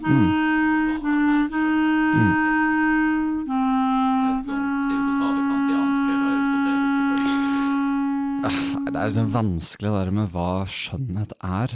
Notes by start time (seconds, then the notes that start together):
0.00 D#4
1.00 D4
1.49 D#4
3.45 C4
4.44 C#4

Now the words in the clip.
Mm. Skjønnhet egentlig? Jeg vet ikke om Sier du tar det kantianske eller aristoteliske først? Det er litt vanskelig det der med hva skjønnhet er.